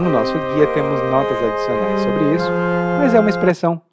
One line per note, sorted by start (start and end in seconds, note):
0.00 0.59 C4
0.00 1.18 G4
0.00 3.50 C5
0.00 2.35 D#5
0.60 1.18 A#3
1.18 1.76 G#3
1.18 3.50 G#4
1.77 2.36 G3
2.37 3.50 F3
2.37 3.50 F5